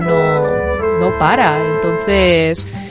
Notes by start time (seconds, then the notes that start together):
0.00 G#3 B3 B4 E5
0.43 D5
0.77 A3 E4 A4 C5